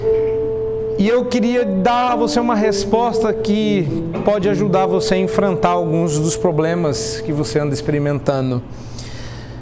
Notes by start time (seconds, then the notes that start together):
0.00 A3
1.05 B3
1.56 C#4
2.08 D4
2.59 G3
3.09 A3
3.60 D3
3.87 E3
4.13 F#3
4.41 D3
4.66 A3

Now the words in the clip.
e eu queria dar a você uma resposta que pode ajudar você a enfrentar alguns dos problemas que você anda experimentando.